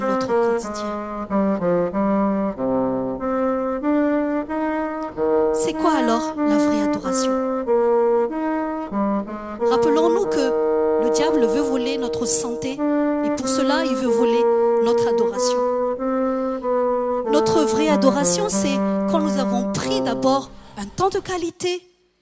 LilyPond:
\new Staff \with { instrumentName = "bassoon" } { \time 4/4 \tempo 4 = 94 c'8 ais8 gis4 g8 f8 g4 | c4 c'4 d'4 dis'4 | dis4 dis'4 d'4 c'4 | ais4 dis'4 g8 gis8 ais4 |
dis1 | d'4 c'4 ais2 | b4 c'4 b4 a4 | g8 f8 g2 c4 | }